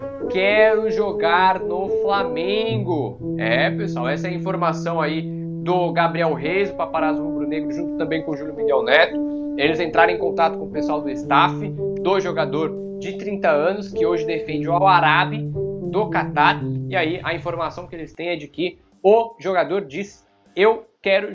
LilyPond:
\new Staff \with { instrumentName = "tuba" } { \time 4/4 \tempo 4 = 112 cis'8 b8 a4 gis8 fis8 gis8 a8 | b4 b,4 e2~ | e1 | cis'4 d'2 cis'4 |
a4 d'4 ais8 a8 g4 | d'4 d4 g2~ | g2 a4 d4~ | d4 g8 f8 e8 d8 c4 | }